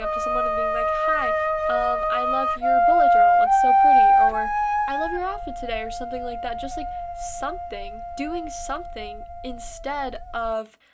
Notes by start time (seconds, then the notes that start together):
0.00 D#5
2.60 F5
3.45 G5
4.31 G#5
5.17 F5